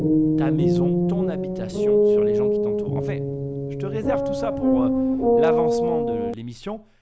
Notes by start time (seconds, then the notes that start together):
0.00 D#3
0.58 F3
1.15 F#3
1.73 G#3
2.86 C#3
4.03 C#4
4.60 C4
5.21 A#3